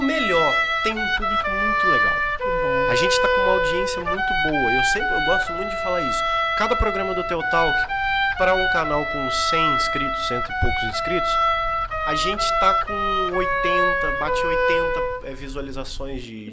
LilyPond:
\new Staff \with { instrumentName = "oboe" } { \time 4/4 \tempo 4 = 126 e''2 fis''8 e''8 d''4~ | d''4 b'2.~ | b'8 d''16 fis''8. g''4 fis''4 e''8~ | e''2.~ e''8 fis''8~ |
fis''8 g''4 fis''4 e''4.~ | e''2 fis''4 e''4~ | e''4 dis''4 e''4 dis''4 | cis''2 b'2 | }